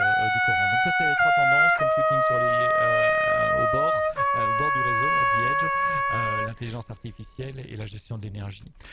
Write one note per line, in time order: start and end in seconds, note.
0.00 1.18 F#5
1.18 1.76 F5
1.78 4.13 D#5
4.16 6.51 C#5